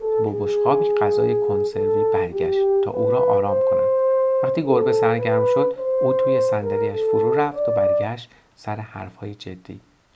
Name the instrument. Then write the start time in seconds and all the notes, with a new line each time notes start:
horn
0.00 A4
0.29 G#4
1.72 A4
2.31 G4
2.92 B4
3.46 C5
4.64 A4
5.17 B4
5.76 C5
6.62 A#4
6.91 A4
7.52 D5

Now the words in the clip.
با بشقابی غذای کنسروی برگشت تا او را آرام کند وقتی گربه سرگرم شد او توی صندلیاش فرو رفت و برگشت سر حرفهای جدی